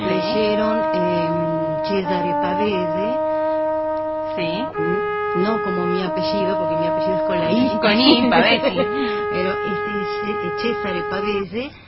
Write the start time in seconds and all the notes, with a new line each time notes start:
0.00 D#4
2.03 D4
2.70 D#4
4.73 G#4
6.05 D#4
8.77 G#4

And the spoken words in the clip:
leyeron eh, Cesare Pavese, sí. mm, no como mi apellido, porque mi apellido es con la I. Con I. Pero este es eh, Cesare Pavese,